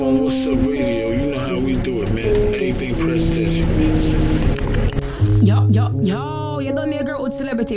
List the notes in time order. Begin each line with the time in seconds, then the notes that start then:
0.00 C4
0.75 C#4
1.47 F#3
2.22 G#3
2.58 F#3
2.95 E3
3.70 D#3
4.42 C#3
5.18 G#2
5.92 C#3
6.66 C#4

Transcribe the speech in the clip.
on What's Up Radio. You know how we do it, man. Everything presidential, man. Yo, yo, yo, you done there, girl with celebrity